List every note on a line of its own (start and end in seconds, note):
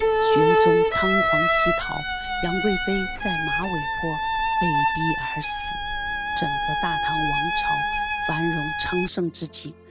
0.00 0.91 A4
0.91 1.81 E5
1.81 3.17 F#5
3.20 3.63 G#5
3.63 5.43 A5
5.43 9.07 G#5